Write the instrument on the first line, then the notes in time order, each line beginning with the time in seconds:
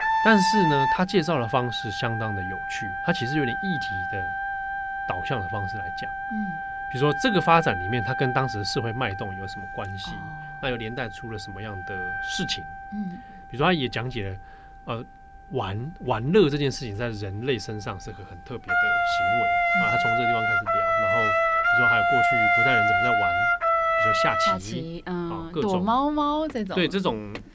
trumpet
0.00 A5
0.98 G5
18.68 F5
20.66 E5
21.63 F5
23.61 E5